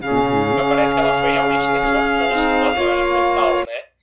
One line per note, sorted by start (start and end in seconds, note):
0.00 1.82 C#3
0.00 2.27 C#4
0.00 2.74 G#4
0.00 3.65 F5
1.85 2.29 C#4
2.29 2.75 C4
2.29 2.74 D#4
2.74 3.65 A#3
2.74 3.65 F4
2.74 3.65 C#5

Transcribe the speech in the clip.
Uhum. Então parece que ela foi realmente nesse oposto da mãe total, né?